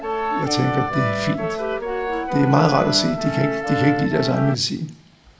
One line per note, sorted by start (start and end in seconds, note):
0.00 0.44 A3
0.00 0.90 A4
0.00 0.46 C#5
0.00 0.45 A5
0.44 0.89 D4
0.44 1.37 D5
0.44 0.90 F#5
0.90 1.37 G3
0.90 1.36 B4
0.90 1.81 E5
1.37 1.78 A3
1.37 1.59 A4
1.37 1.57 C#5
1.57 1.82 G4
1.57 1.80 B4
1.78 2.24 A#3
1.78 2.07 F#4
1.78 2.26 C#5
1.78 2.73 F#5
2.08 2.29 E4
2.26 2.49 B3
2.26 3.19 D4
2.26 3.17 B4
2.49 2.72 A3
2.73 3.14 G3
2.73 3.61 E5
3.14 3.60 A3
3.14 3.63 C#4
3.14 4.32 A4
3.61 4.08 D3
3.61 4.07 D4
3.61 4.06 F5
4.07 4.54 A3
4.07 4.52 C#4
4.07 4.54 E5
4.33 4.54 G4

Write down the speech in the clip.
jeg tænker, det er fint. Det er meget rart at se, de kan ikke, de kan ikke lide deres egen medicin.